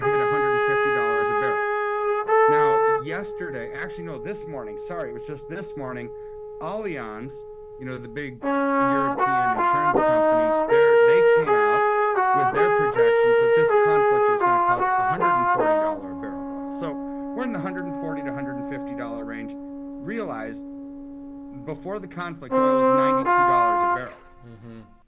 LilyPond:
\new Staff \with { instrumentName = "trombone" } { \time 4/4 \tempo 4 = 80 gis'2. a'4 | gis'1~ | gis'2.~ gis'16 cis'8.~ | cis'16 fis'8 f'8 dis'4 ais'4 gis'8.~ |
gis'16 fis'8 gis'8 ais'4 gis'4 f'8 fis'16~ | fis'16 f'8 dis'8 cis'2~ cis'8.~ | cis'1~ | cis'2 c'4 f'4 | }